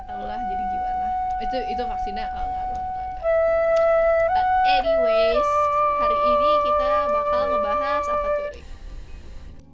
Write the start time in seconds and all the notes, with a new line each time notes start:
0.00 F#5
3.21 E5
4.28 F#5
4.83 E5
5.33 D5